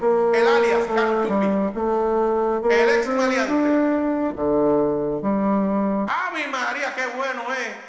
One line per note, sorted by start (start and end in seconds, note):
0.00 0.87 A#3
0.87 1.27 A3
1.27 1.71 G3
1.74 2.61 A3
2.61 3.04 A#3
3.04 3.47 C4
3.47 4.34 D4
4.35 5.21 D3
5.21 6.08 G3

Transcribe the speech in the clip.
el alias Cano Chupi, el ex maleante. ¡Ave María, qué bueno es!